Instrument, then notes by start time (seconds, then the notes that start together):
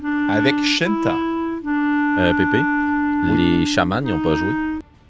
clarinet
0.00 D4
0.81 E4
1.62 D4
4.01 D#4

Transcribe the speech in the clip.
avec Shenta. Euh, Pépé, Oui. les chamans, ils n'ont pas joué.